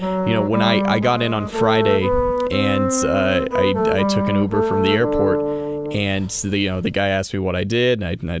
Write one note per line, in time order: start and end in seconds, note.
0.00 0.50 F#3
0.51 1.00 G3
1.00 1.49 G#3
1.52 2.00 A3
2.00 2.49 B3
2.49 3.48 C4
3.49 3.73 B3
3.73 3.95 A3
3.95 4.45 G3
4.50 4.99 A3
4.99 5.98 D3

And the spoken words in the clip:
you know, when I, I got in on Friday and uh, I I took an Uber from the airport. And the you know the guy asked me what I did, and I, and I